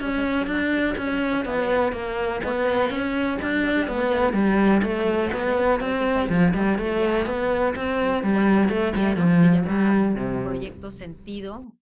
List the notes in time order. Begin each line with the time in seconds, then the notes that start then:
0.00 C#4
0.46 D4
0.97 C#4
1.45 B3
1.92 A#3
2.44 B3
2.89 C#4
3.42 D4
3.87 B3
4.33 G3
4.82 A3
5.32 B3
5.80 C4
6.29 F3
6.54 G3
6.78 A3
7.25 B3
7.75 C4
8.23 G3
8.69 A3
8.96 G3
9.15 F3
9.68 G3
10.15 C3